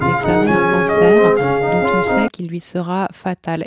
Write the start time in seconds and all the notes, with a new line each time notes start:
0.00 C#3 F4 G#4 F5
0.22 D#3 D#4 F#5
0.46 F3 C#4 G#5
0.69 F#3
0.88 G#3 D#5
1.16 C4
1.36 C#3 C#4 F5
1.61 D#4
1.80 C#4 F4
2.07 C4 D#4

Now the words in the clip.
déclaré un cancer dont on sait qu'il lui sera fatal.